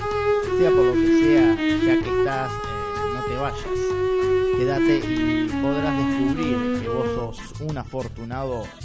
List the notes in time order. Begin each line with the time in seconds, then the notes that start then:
0.00 G#4
0.47 F#4
0.93 E4
1.57 D#4
1.79 E4
2.05 F#4
2.27 G#4
3.65 F#4
4.76 E4
5.02 D#4
5.49 C#4
6.36 B3
6.85 A#3